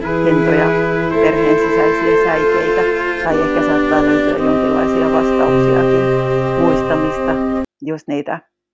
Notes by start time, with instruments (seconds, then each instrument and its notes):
0.00 tuba E3, cello E4, viola G#4, trumpet B4
1.10 tuba A3, viola A4, trumpet C5
2.19 cello F4
3.27 tuba B3, cello D4, viola G4, trumpet D5
4.38 cello C4, tuba C4, trumpet D#5
5.46 tuba C3
6.56 tuba C4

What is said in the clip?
hentoja perheen sisäisiä säikeitä, tai ehkä saattaa löytyä jonkinlaisia vastauksiakin muistamista, jos niitä